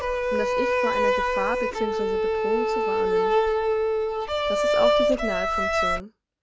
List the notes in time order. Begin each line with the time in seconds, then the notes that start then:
0.00 B4
1.73 A4
4.27 D5
5.18 E5